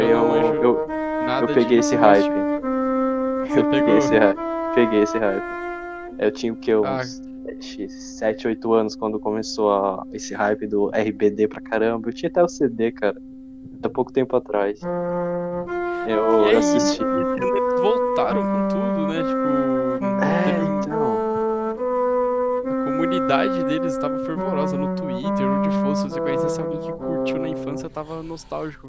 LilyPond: \new Staff \with { instrumentName = "bassoon" } { \time 4/4 \tempo 4 = 69 dis4 dis'4 d'4 c'4 | d'4 e'4 f'4 c'4~ | c'1~ | c'1~ |
c'4 f4 f'8 e'8 d'8 c'8 | b4 g4 c'4 g4 | a4 b4 c'2 | fis4 g4 e4 c4 | }